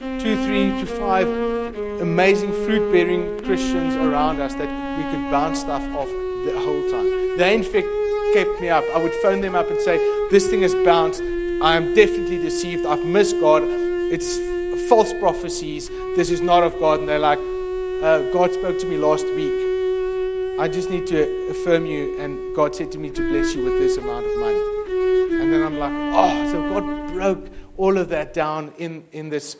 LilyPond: \new Staff \with { instrumentName = "viola" } { \time 4/4 \tempo 4 = 70 c'4 ais4 gis2 | c'4 cis'2 fis'4~ | fis'4 gis'4 ais'4 gis'4 | fis'4 f'2.~ |
f'2~ f'8 fis'8 f'8 fis'8~ | fis'1~ | fis'2. e'8 fis'8 | gis'4 fis'8 e'8 d'2 | }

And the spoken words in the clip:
two, three to five amazing fruit bearing Christians around us that we could bounce stuff off the whole time. They, in fact, kept me up. I would phone them up and say, This thing has bounced. I am definitely deceived. I've missed God. It's false prophecies. This is not of God. And they're like, uh, God spoke to me last week. I just need to affirm you. And God said to me to bless you with this amount of money. And then I'm like, oh, so God broke all of that down in, in, this,